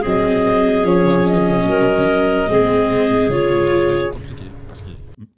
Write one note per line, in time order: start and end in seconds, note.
0.00 0.83 F#3
0.00 0.84 C4
0.00 1.64 G#4
0.00 0.86 D#5
0.83 1.65 F3
0.83 2.48 C#4
0.83 1.26 C#5
1.26 3.30 D#5
1.65 2.47 F#3
1.65 2.50 A#4
2.48 3.28 G#3
2.48 3.30 C4
2.48 4.15 G#4
3.28 4.10 C#3
3.28 4.13 F4
3.28 4.12 C#5